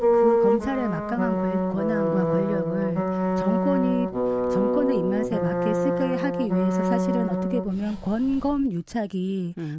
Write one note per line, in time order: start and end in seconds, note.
0.00 0.58 A#3
0.58 1.16 G#3
1.16 1.74 F#3
1.74 2.92 E3
2.94 4.11 F#3
4.11 5.28 B2
5.29 6.47 F3
6.48 7.66 F#3